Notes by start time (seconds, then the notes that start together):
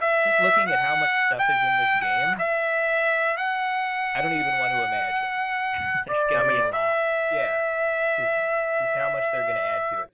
0.00 E5
0.66 F#5
1.38 G5
2.01 F#5
2.38 E5
3.36 F#5
6.07 D5
6.72 E5